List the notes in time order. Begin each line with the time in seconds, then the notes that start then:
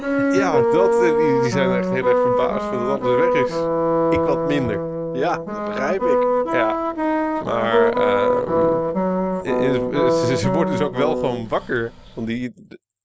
0.00 C#4
0.51 A#3
1.51 F#3
2.01 B3
2.49 G#3
3.00 B3
3.48 E3
5.45 G#3
5.98 B3
6.44 E4
6.96 D#4
7.44 G#3
7.70 A#3
7.92 B3
8.46 E3
8.93 F#3
9.45 B2
9.92 E3
10.42 F#3
10.90 B2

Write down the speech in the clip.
Ja, dat, eh, die, die zijn echt heel erg verbaasd dat alles weg is. Ik wat minder. Ja, dat begrijp ik. Ja, maar ehm, eh, eh, ze, ze worden dus ook wel gewoon wakker. Want die,